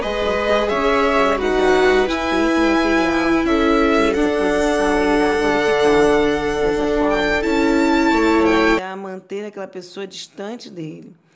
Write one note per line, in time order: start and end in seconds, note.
0.00 0.70 G#3
0.00 1.37 G#4
0.00 0.69 B4
0.00 0.68 D#5
0.68 1.39 C#4
0.68 1.38 C#5
0.68 1.37 E5
1.37 2.08 D#4
1.37 2.06 F#4
1.37 3.45 B4
1.37 2.07 F#5
2.07 4.14 E4
2.07 3.44 E4
2.07 3.45 G#5
3.44 4.13 C#4
3.44 8.10 A4
3.44 4.13 E5
4.13 5.36 D4
4.13 7.42 D4
4.13 7.06 F#5
5.37 6.75 D3
6.75 7.44 D4
7.09 7.42 G5
7.42 8.11 C#4
7.42 8.79 E4
7.42 8.45 A5
8.10 8.79 A3
8.10 8.79 C#5
8.45 8.79 G5